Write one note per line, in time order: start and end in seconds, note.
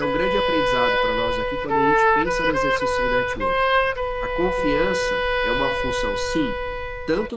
0.00 1.68 B4
1.69 2.25 A4
2.25 2.53 B4
2.53 2.79 C5
2.79 3.35 B4
3.39 3.95 C5
3.95 7.30 B4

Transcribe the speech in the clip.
é um grande aprendizado para nós aqui quando a gente pensa no exercício de network. A confiança é uma função, sim, tanto